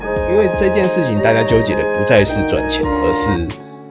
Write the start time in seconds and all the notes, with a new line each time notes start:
0.00 G#3 D#4 C5 G#5
1.13 G3 C#5 A#5
1.68 G#3 C5 G#5
2.25 D#4 A#4 G5
2.55 G#5
2.82 D4 F4 A#5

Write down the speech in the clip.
因为这件事情，大家纠结的不再是赚钱，而是